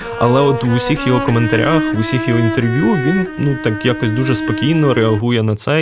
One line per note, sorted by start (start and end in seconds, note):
0.00 0.66 A#3
0.66 0.95 B3
0.95 1.28 C#4
1.30 1.95 D#4
1.95 2.60 E4
2.61 3.25 F#4
3.25 5.20 D#4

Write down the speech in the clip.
але от в усіх його коментарях, в усіх його інтерв'ю він ну так якось дуже спокійно реагує на це.